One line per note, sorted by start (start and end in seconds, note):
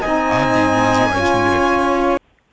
0.00 1.10 C4
0.00 1.11 D#4
0.00 1.09 D#5
0.00 2.17 G#5
1.10 2.17 C#4
1.10 2.17 F4
1.10 2.17 C#5